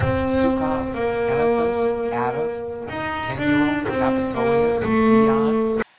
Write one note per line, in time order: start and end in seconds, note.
0.00 0.94 C4
0.94 2.88 A#3
2.88 3.37 D#4
3.37 3.86 D4
3.88 4.34 C4
4.34 4.82 A#3
4.83 5.80 A3